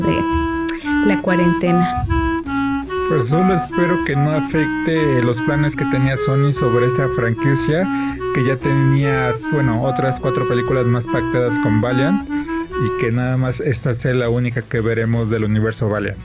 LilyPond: \new Staff \with { instrumentName = "clarinet" } { \time 4/4 \tempo 4 = 147 e'2 d'4 e'4 | b4 e'4 cis'4 fis'4 | b4 e'4 b8 cis'8 dis'4 | e'4 dis'4 cis'4 gis'4 |
fis'2 e'4 cis'4 | fis'4 e'4 a'4 dis'4 | b4 fis'2 e'4 | d'4 cis'4 d'8 e'8 fis'4 | }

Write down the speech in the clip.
de la cuarentena. Pues solo espero que no afecte los planes que tenía Sony sobre esa franquicia, que ya tenía, bueno, otras cuatro películas más pactadas con Valiant y que nada más esta sea la única que veremos del universo Valiant.